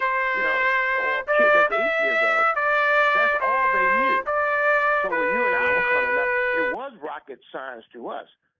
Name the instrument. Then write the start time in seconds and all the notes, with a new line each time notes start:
trumpet
0.00 C5
1.27 D5
1.70 E5
2.55 D5
3.40 C5
4.26 D5
5.10 B4